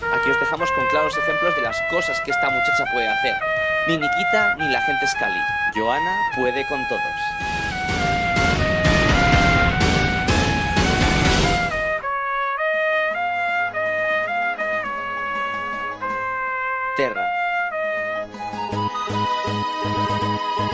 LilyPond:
\new Staff \with { instrumentName = "trumpet" } { \time 4/4 \tempo 4 = 105 ais'4 c''4 d''4 e''4 | f''4 g''4 dis''4 f''4 | g''4 gis''4 ais''4 gis''4~ | gis''4. fis''8 f''4 dis''4 |
f''4 fis''4 gis''4 fis''4 | f''8 dis''8 cis''4 dis''4 f''4 | dis''4 f''8 dis''8 cis''2 | c''2 f''4 dis''4 | }